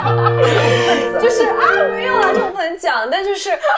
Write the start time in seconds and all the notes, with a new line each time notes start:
0.00 A#2 A#3 F4 D5
0.85 A#3
1.27 A3
1.67 G3 G4 D#5
2.08 A3 C4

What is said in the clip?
是啊没有啊，这我不能讲，但就是